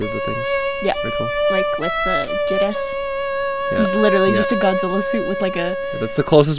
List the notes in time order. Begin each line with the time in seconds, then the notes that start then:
0.01 C#5
0.93 D5
1.81 E5
2.26 D5
2.72 C#5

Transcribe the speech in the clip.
of the things. Yeah. Very cool. Like with the Jiras. Yeah. He's literally yeah. just a Godzilla suit with like a Yeah, That's the closest